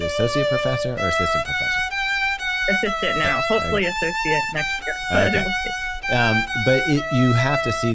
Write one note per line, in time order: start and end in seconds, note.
0.00 0.95 D5
0.97 1.45 E5
1.45 1.90 F#5
1.90 2.38 G5
2.38 2.85 F#5
2.85 3.81 E5
3.82 4.54 A5
4.56 4.80 G5
4.81 6.01 F#5
6.02 6.46 G5
6.46 6.94 F#5
6.96 7.92 E5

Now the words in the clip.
associate professor or assistant professor. Assistant now, hopefully associate next year. Okay. we'll. Um, but it, you have to see